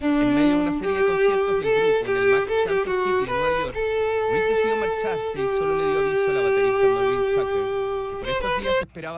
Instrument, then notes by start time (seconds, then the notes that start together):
violin
0.00 D4
0.82 G4
1.63 A4
2.06 G4
2.48 A4
2.67 G4
2.86 F#4
3.27 B4
3.74 A4
5.35 G4
8.24 C5
8.41 B4
8.63 C5